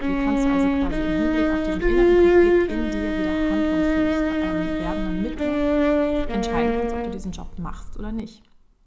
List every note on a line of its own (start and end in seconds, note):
0.00 0.90 C#4
0.90 1.80 D#4
1.80 2.68 F4
2.68 5.36 D#4
5.38 6.27 D4
6.28 7.17 A#3